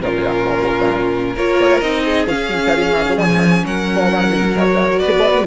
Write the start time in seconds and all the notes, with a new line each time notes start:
0.00 A#2 C#4 F4 A#4
1.34 A#3 F4 A#4 C#5
1.80 C4 D#4 D#5
2.04 G#4
2.26 C#4 F5
3.17 F3 G#5
3.65 F#3 A#4 F#5
4.56 F#4 C#5
4.99 B3 B4 D5